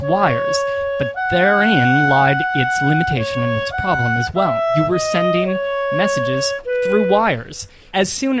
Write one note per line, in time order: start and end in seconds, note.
0.00 1.14 C#5
1.14 3.16 F#5
3.16 3.71 C#5
3.71 4.28 F#5
4.35 4.90 E5
4.90 5.45 D#5
5.45 6.61 C#5
6.65 7.22 B4